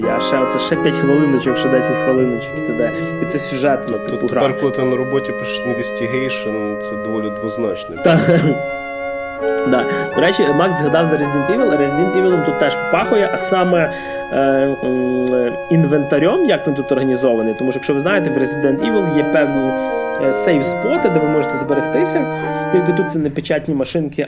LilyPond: <<
  \new Staff \with { instrumentName = "trumpet" } { \time 4/4 \tempo 4 = 83 gis'4 cis''4 dis''4 e''4~ | e''4 dis''2.~ | dis''2. f''4~ | f''4 fis''4 a''4 gis''4 |
fis''4 f''4 fis''4 gis''4~ | gis''1~ | gis''2 g''2 | f''2 g''2 | }
  \new Staff \with { instrumentName = "horn" } { \time 4/4 dis'4 gis'8 ais'8 c''4 cis''4~ | cis''2 c''2~ | c''2. cis''4~ | cis''2. d''8 cis''8~ |
cis''8 b'4. cis''2~ | cis''1~ | cis''4 ais'2 c''4~ | c''4 ais'2. | }
  \new Staff \with { instrumentName = "trombone" } { \time 4/4 c'4 cis'4 fis'4 gis'4~ | gis'1~ | gis'1~ | gis'4 cis'4 fis'4. f'8 |
fis'4 gis'4 a'8 fis'8 f'4~ | f'1~ | f'2 dis'2~ | dis'4 d'4 dis'4 d'4 | }
  \new Staff \with { instrumentName = "tuba" } { \time 4/4 fis4 e4 dis4 cis8 dis8 | e8 fis8 gis2.~ | gis2. cis'4~ | cis'4 a8 gis8 fis4 b8 cis'8 |
d'4 gis4 fis4 cis'4~ | cis'1~ | cis'4 d'4 dis'8 d'8 c'8 ais8 | gis8 f8 ais4 dis2 | }
>>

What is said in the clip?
Я ще оце ще 5 хвилиночок, ще 10 хвилиночок і т.д. І це сюжетно. Тут типу, тепер, коли ти на роботі пишеш investigation, це доволі двозначне. Да. До речі, Макс згадав за Resident Evil. Resident Evil тут теж попахує, а саме е, е, інвентарем, як він тут організований. Тому що, якщо ви знаєте, в Resident Evil є певні сейв-споти, де ви можете зберегтися. Тільки тут це не печатні машинки,